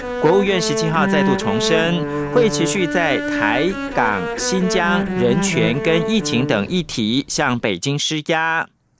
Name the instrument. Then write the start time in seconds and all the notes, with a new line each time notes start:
cello
0.00 B3
0.48 A3
0.96 G3
1.40 A3
1.84 D3
2.77 D4
3.70 C#4
3.92 B3
4.13 A#3
4.39 B3
4.61 A3
4.83 G3
5.07 F#3
5.29 G3
5.51 E3
5.74 A3
6.18 D3